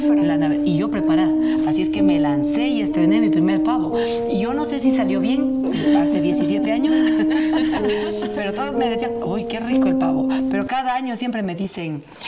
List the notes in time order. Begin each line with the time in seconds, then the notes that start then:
0.00 D4
0.97 D#4
1.96 D4
2.90 D#4
3.89 A#3
4.83 C4
5.82 D4
6.78 D#4
7.76 G#3
8.72 A#3
9.69 C4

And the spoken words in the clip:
la Navidad. Y yo preparar. Así es que me lancé y estrené mi primer pavo. Y yo no sé si salió bien hace 17 años, pero todos me decían, uy, qué rico el pavo. Pero cada año siempre me dicen,